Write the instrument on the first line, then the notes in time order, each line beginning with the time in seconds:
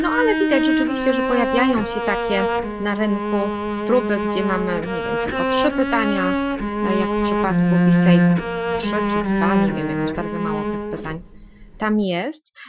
cello
0.00 D#4
0.87 C4
1.78 A#3
2.62 G#3
4.84 A#3
5.31 C4
5.70 C#4
6.59 G#3
7.48 F3
8.39 A#3
8.82 G#3
9.24 G3
9.70 D#3
10.15 G#3